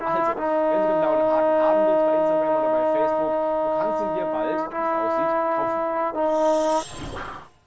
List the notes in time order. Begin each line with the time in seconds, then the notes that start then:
0.00 E4
0.36 D#4
4.71 E4
6.14 D#4